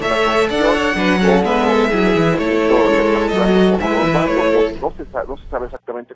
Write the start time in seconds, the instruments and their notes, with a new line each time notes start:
0.00 cello A3, viola A4, violin C#5 E5
0.49 cello D4, violin D5 F#5
0.72 violin C#5
0.94 cello F#3, viola D4, violin B4
1.20 viola C#4, violin A4
1.43 cello G#3, viola B3, violin B4 E5
1.66 violin A4
1.89 cello F#3, viola E4, violin G#4
2.16 cello E3
2.37 cello A3, violin A4 C#5
2.86 cello G#3
3.28 cello F#3, viola F#4, violin D#5
3.80 cello G#3, viola E4, violin B4 E5
4.03 cello E3
4.26 cello A3, violin C#5
4.50 violin A4